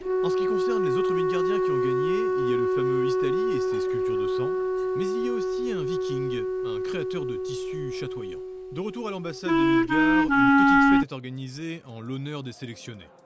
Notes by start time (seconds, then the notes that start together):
0.00 F#4
9.45 E4
9.88 D#4
10.27 C#4